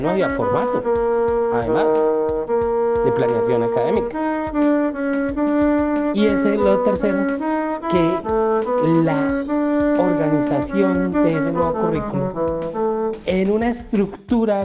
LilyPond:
\new Staff \with { instrumentName = "bassoon" } { \time 4/4 \tempo 4 = 146 dis'8 cis'8 b4 ais2 | dis2 ais2~ | ais2 dis'4 d'4 | cis'4 d'2 cis'4 |
b4 cis'4 dis'4 e'4 | a4 b4 cis'4 d'4~ | d'2 cis'4 d'8 cis'8 | b8 a8 gis8 fis8 e4 a4 | }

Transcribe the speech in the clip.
no había formato, además de planeación académica. Y ese es lo tercero, que la organización de ese nuevo currículo en una estructura